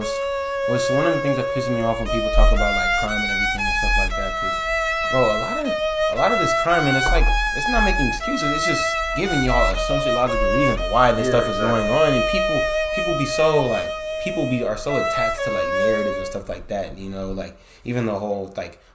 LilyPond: \new Staff \with { instrumentName = "violin" } { \time 4/4 \tempo 4 = 117 cis''1 | dis''4 f''4 fis''4 gis''4 | e''2. dis''4 | e''4 fis''4 gis''2 |
e''2 fis''8 e''8 dis''4 | cis''4 dis''2.~ | dis''1~ | dis''4 e''4 cis''2 | }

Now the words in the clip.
It's, it's one of the things that pisses me off when people talk about like crime and everything and stuff like that. Cause, bro, a lot of a lot of this crime and it's like it's not making excuses. It's just giving y'all a sociological reason why this yeah, stuff exactly. is going on, and people people be so like people be are so attached to like narratives and stuff like that. You know, like even the whole like